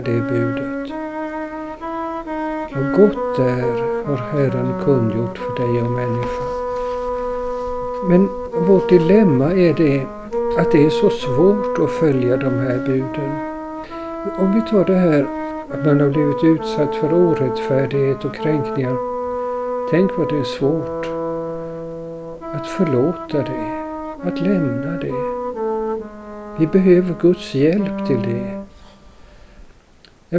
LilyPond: \new Staff \with { instrumentName = "bassoon" } { \time 4/4 \tempo 4 = 67 cis'4 dis'4 e'8 dis'8 cis'8 b8 | ais8 gis8 fis4 b2~ | b4. ais4 gis4 ais8~ | ais8 b4 cis'4 dis'4 e'8~ |
e'4 dis'8 cis'8 b8 a4. | gis8 a8 b2 e4~ | e4 e'4 dis'4 cis'4 | b8 a8 gis2 g4 | }